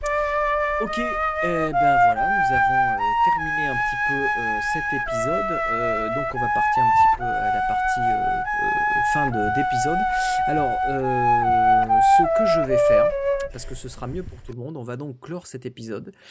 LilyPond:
\new Staff \with { instrumentName = "flute" } { \time 4/4 \tempo 4 = 142 d''2 dis''2 | f''4 g''2 ais''4 | gis''1 | e''2. gis''4 |
a''4 fis''2. | gis''2 fis''2~ | fis''2 gis''4 fis''4 | g''4 e''4 d''4 cis''4 | }